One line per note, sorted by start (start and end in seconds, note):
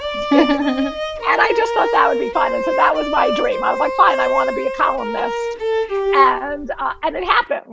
0.00 0.59 D5
0.61 1.19 D#5
1.19 2.33 A#4
2.33 2.92 C5
2.95 3.50 D5
3.50 4.97 C5
4.97 5.56 A#4
5.59 5.89 A4
5.89 6.48 G4